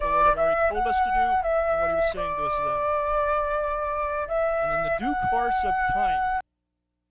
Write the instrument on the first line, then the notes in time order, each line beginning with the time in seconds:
flute
0.00 D5
0.36 E5
0.73 F#5
1.42 E5
2.16 D5
4.28 E5
4.99 F#5